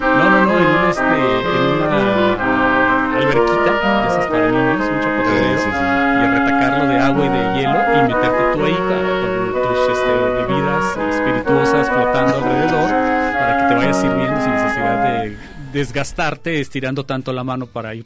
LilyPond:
<<
  \new Staff \with { instrumentName = "flute" } { \time 4/4 \tempo 4 = 126 c''4. d''8 dis''4 d''4~ | d''4 c''2 d''4 | dis''4. cis''8 c''2 | f''2. fis''4 |
f''4 dis''4 cis''2 | dis''2 cis''4 b'4 | cis''4 dis''4 fis''2 | f''4 dis''2 f''4 | }
  \new Staff \with { instrumentName = "oboe" } { \time 4/4 g'4 gis'4 g'8 c''4. | b'4 g'4. a'8 ais'4~ | ais'4 gis'8 g'8 gis'2~ | gis'2. ais'4 |
gis'4 fis'8 gis'8 ais'2 | b'2 ais'4 gis'4 | fis'2 b'4 gis'4~ | gis'4 ais'4 gis'2 | }
  \new Staff \with { instrumentName = "clarinet" } { \time 4/4 dis'4 f'4 dis'8 g'8 gis'4 | g'8 f'8 dis'2 f'4 | ais4 dis'2. | cis'1 |
b8 cis'8 dis'8 f'8 fis'2~ | fis'2. dis'4 | cis'4 b8 cis'8 dis'2 | cis'2 c'4 gis4 | }
  \new Staff \with { instrumentName = "bassoon" } { \time 4/4 c'4 f4 c4 f4 | g4 c4 c'4 ais8 gis8 | g8 f8 dis4 gis4 gis,4 | cis2 cis'4 fis4 |
gis8 ais8 b4 fis2 | b4 b,4 fis4 gis4 | ais4 b4 b,4 c'4 | cis'4 fis4 gis4 cis4 | }
>>